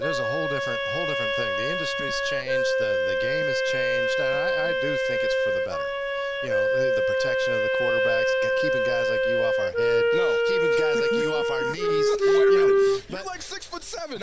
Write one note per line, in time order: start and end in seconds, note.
0.00 2.43 C#5
2.46 5.69 C5
5.69 6.48 C#5
6.48 9.72 C5
9.73 11.76 A#4
11.77 12.17 G#4
12.18 13.00 G4